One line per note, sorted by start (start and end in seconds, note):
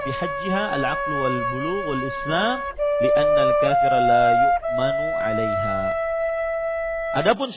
0.00 2.73 C#5
2.77 3.67 D5
3.67 4.58 F5
4.61 7.32 E5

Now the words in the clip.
في حجها العقل والبلوغ والإسلام لأن الكافر لا يؤمن عليها. Adapun